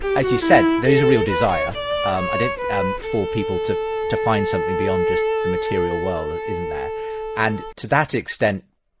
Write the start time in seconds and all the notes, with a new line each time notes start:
0.01 G4
0.22 F#4
0.41 E4
0.84 A4
1.27 B4
1.49 C#5
1.74 D5
2.15 C#5
2.57 B4
3.02 A4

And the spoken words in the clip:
as you said, there is a real desire. Um, I don't um, for people to to find something beyond just the material world, isn't there? And to that extent,